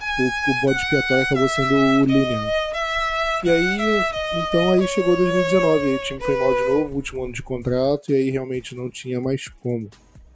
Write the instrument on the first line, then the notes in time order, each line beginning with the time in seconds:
violin
0.00 G#5
0.67 F#5
1.34 E5
2.08 D#5
2.73 E5
3.45 F#5
3.78 E5
4.12 D#5
4.80 C#5
6.19 B4